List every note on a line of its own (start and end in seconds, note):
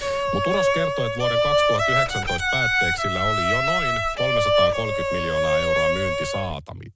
0.00 1.19 C#5
1.19 1.78 D5
1.78 2.08 E5
2.09 2.24 F#5
2.26 2.38 G5
2.38 2.97 F#5
2.97 4.16 E5
4.17 4.72 D5
4.72 6.50 C#5